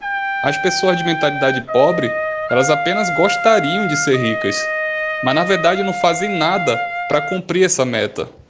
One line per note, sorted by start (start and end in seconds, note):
0.00 1.64 G5
1.67 2.48 D#5
2.48 4.12 F5
4.12 5.74 D#5
5.74 7.38 F5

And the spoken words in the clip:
As pessoas de mentalidade pobre, elas apenas gostariam de ser ricas, mas na verdade não fazem nada para cumprir essa meta